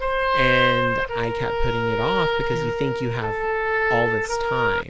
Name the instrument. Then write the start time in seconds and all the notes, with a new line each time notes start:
oboe
0.00 C5
1.09 A#4
3.21 A4
4.29 A#4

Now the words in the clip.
and i kept putting it off because you think you have all this time.